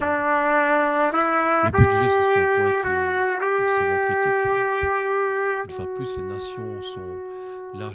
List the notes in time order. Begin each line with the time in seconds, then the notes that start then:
0.01 D4
1.13 E4
1.73 G4
2.83 F#4
3.41 G4
5.67 F#4